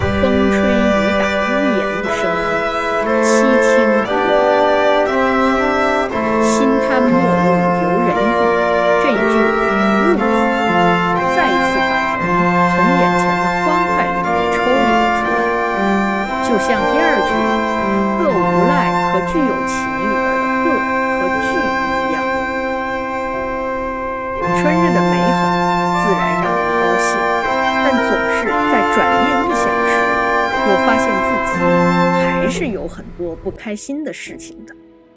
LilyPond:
<<
  \new Staff \with { instrumentName = "violin" } { \time 4/4 \tempo 4 = 59 d''2 e''4 c''4 | d''4 e''4 c''2 | d''4 e''4 f''4 g''4 | a''2 f''4 g''4~ |
g''2 a''4 g''4~ | g''1 | a''2 g''2 | f''4 g''2 a''4 | }
  \new Staff \with { instrumentName = "trumpet" } { \time 4/4 b'2. a'4 | g'2 a'2 | ais'2 a'4 c''4~ | c''2 d''2 |
c''1~ | c''1~ | c''4. d''16 e''16 d''4 c''8 ais'8 | a'4 d''4 c''2 | }
  \new Staff \with { instrumentName = "trombone" } { \time 4/4 g'2 e'2 | d'4 c'8 d'8 e'4 f'4~ | f'4 g'4 c'8 f'4 e'8 | f'1 |
e'8 d'8 e'4 f'4 e'4~ | e'1 | f'2. e'4 | f'2 e'4 c'4 | }
  \new Staff \with { instrumentName = "double bass" } { \time 4/4 g2 gis4 a4 | b4 c'4 a4 f4 | ais4 a8 g8 a8 f8 c'4 | f2 ais8 a8 ais8 g8 |
c'8 ais8 a8 g8 f4 c'4~ | c'1 | f2 ais4 c'4 | d'8 c'8 ais4 c'4 f4 | }
>>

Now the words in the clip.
风吹雨打屋檐的声音。凄清无比，心贪墨雾游人意。这一句里的“物”字，再一次把人从眼前的欢快里抽离了出来，就像第二句里“各无赖”和“具有情”里边的“各”和“具”一样。春日的美好自然让人高兴，但总是在转念一想时，又发现自己。还是有很多不开心的事情的，